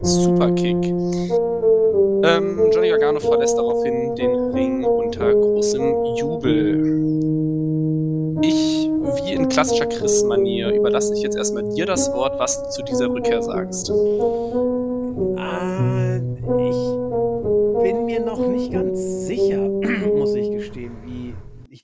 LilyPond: \new Staff \with { instrumentName = "tuba" } { \time 4/4 \tempo 4 = 93 f2 ais8 a8 g4 | a4 ais4. b8 c'8 ais8 | gis4 ais4 dis2~ | dis4 dis'4 cis'8 c'8 ais8 gis8 |
g8 gis2 cis'4. | b8 ais8 fis8 gis8 ais8 b4 fis8~ | fis8 b,4 b4 ais8 gis8 ais8~ | ais8 b8 fis4 g4 gis4 | }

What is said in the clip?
Superkick. Ähm, Johnny Gargano verlässt daraufhin den Ring unter großem Jubel. Ich, wie in klassischer Chris-Manier, überlasse ich jetzt erstmal dir das Wort, was du zu dieser Rückkehr sagst. Äh, ich bin mir noch nicht ganz sicher, muss ich gestehen, wie ich